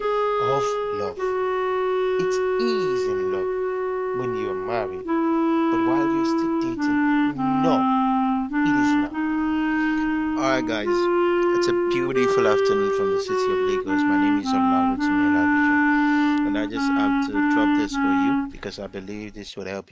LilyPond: \new Staff \with { instrumentName = "clarinet" } { \time 4/4 \tempo 4 = 104 gis'2 fis'2~ | fis'1~ | fis'8. e'2. d'16~ | d'8. c'2 d'4 dis'16~ |
dis'2~ dis'8. f'4~ f'16~ | f'4 g'2 fis'4 | d'4 c'4 d'2~ | d'4 cis'4 d'4 cis'4 | }